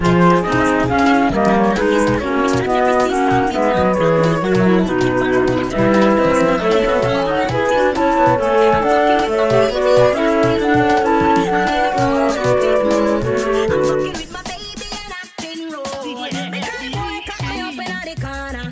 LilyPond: <<
  \new Staff \with { instrumentName = "flute" } { \time 4/4 \tempo 4 = 136 c''4 dis''4 f''4 dis''8 cis''8 | b'4 cis''4 dis''4 fis''4 | e''8 dis''8 cis''2 b'4~ | b'4 e''2.~ |
e''8 fis''8 gis''4 a''4 gis''4 | fis''4 e''4 d''4 e''4 | fis''4 a''4 fis''4. e''8 | d''2 cis''4 b'4 | }
  \new Staff \with { instrumentName = "horn" } { \time 4/4 gis'2. ais'4 | gis'4 fis'2. | b'2 ais'4 fis'4~ | fis'4 b'2 cis''4~ |
cis''4 b'4 cis''2 | d''4 cis''4 b'4 a'4~ | a'2~ a'8 b'8 cis''4 | b'2 a'2 | }
  \new Staff \with { instrumentName = "clarinet" } { \time 4/4 f'4 dis'4 cis'4 ais4 | dis'4 cis'4 b4 cis'4 | b4 gis'4 fis'8 e'8 dis'4~ | dis'4 e'2 a'4~ |
a'4 gis'8 fis'8 e'4 a'4~ | a'4. g'8 fis'4 e'4 | d'4 e'4 d'4 cis'4 | fis'4 e'4 fis'8 g'8 fis'4 | }
  \new Staff \with { instrumentName = "cello" } { \time 4/4 f4 c'4 cis'4 g4 | gis4 ais4 b4 ais4 | gis8 fis8 e4 fis4 b,4~ | b,4 g4 c'4 a8 b8 |
cis'8 dis'8 e'8 d'8 cis'8 b8 a4 | d'4 a4 b4 cis'4 | d'4 cis'4 d'4 ais4 | b8 a8 gis4 a4 d4 | }
>>